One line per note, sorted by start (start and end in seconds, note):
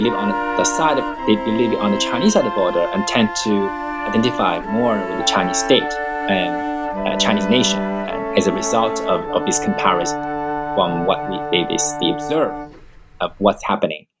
0.00 1.15 D4
0.00 1.16 F4
0.00 1.16 A#4
0.00 2.33 A#5
1.15 2.31 C4
1.15 2.30 E4
1.15 3.48 C5
2.31 4.62 F4
2.31 3.47 F4
2.31 5.18 A5
3.47 4.63 D4
3.47 4.63 D5
4.62 5.76 C#4
4.62 5.77 E4
4.62 6.94 A4
5.18 5.76 G5
5.76 6.91 D4
5.76 8.08 D4
5.76 6.94 F#5
6.92 8.06 G3
6.92 8.10 B4
6.92 9.25 E5
8.06 9.22 A3
8.06 9.23 C#4
8.06 12.71 A4
9.24 12.71 D3
9.24 12.70 D4
9.24 12.71 F#5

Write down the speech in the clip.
live on the side of they, they live on the Chinese side of the border and tend to identify more with the Chinese state and uh, Chinese nation. And as a result of, of this comparison from what we they, they, they observe of what's happening